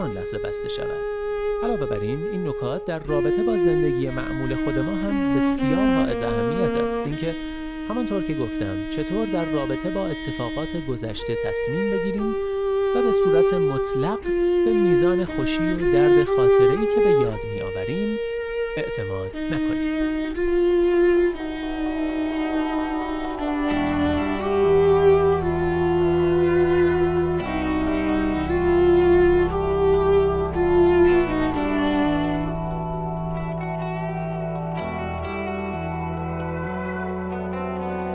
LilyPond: \new Staff \with { instrumentName = "viola" } { \time 4/4 \tempo 4 = 59 gis'2. f'4 | dis'4 cis'8 c'8 ais4 dis'4~ | dis'2. ais'4 | g'2 f'4 dis'8 f'8 |
g'8 gis'8 ais'2 dis'4 | f'4 dis'2 d'4 | g'4 f'2 dis'4 | f'4 g'4 f'8. dis'16 d'4 | }